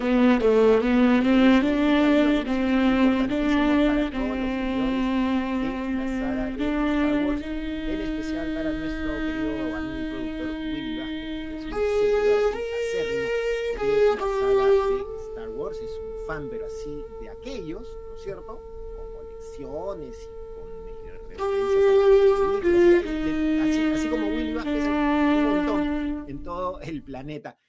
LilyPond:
\new Staff \with { instrumentName = "viola" } { \time 4/4 \tempo 4 = 73 b8 a8 b8 c'8 d'4 c'4 | d'4 c'2. | d'4 dis'2.~ | dis'2~ dis'16 gis'4 ais'8.~ |
ais'8. gis'8 g'4 a'4.~ a'16~ | a'1~ | a'2 g'4. f'8 | dis'2 d'2 | }